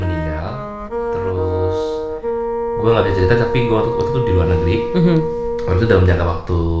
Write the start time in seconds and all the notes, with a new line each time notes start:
0.00 D#4
0.45 G#3
0.89 A#3
1.34 D#3
2.21 A#3